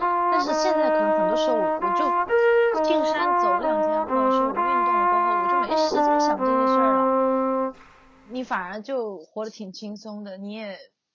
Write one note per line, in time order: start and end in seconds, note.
0.00 0.45 F4
0.46 1.81 D#4
1.81 2.26 F4
2.29 2.73 A#4
2.73 3.18 D#4
3.18 3.61 F4
3.61 4.07 D#4
4.08 4.54 C4
4.55 5.69 F4
5.69 5.91 D#4
5.94 6.37 D4
6.37 7.73 C4